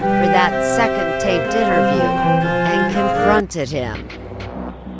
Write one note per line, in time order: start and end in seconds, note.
0.00 0.48 G3
0.00 1.45 G4
0.00 0.48 B4
0.00 0.49 G5
0.48 1.21 C4
0.48 2.92 C5
0.48 1.46 E5
1.22 1.45 A#3
1.45 1.69 G#3
1.45 2.41 C4
1.45 1.95 F5
1.72 1.92 G3
1.92 2.17 F3
1.92 2.42 G5
2.22 2.46 E3
2.41 2.68 F3
2.41 2.90 F4
2.41 2.91 G#5
2.68 2.92 G3
2.92 3.16 G#3
2.92 3.15 C4
2.92 3.40 G#4
2.92 3.40 F5
3.15 3.40 A#3
3.15 3.40 D4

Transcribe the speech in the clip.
for that second taped interview and confronted him.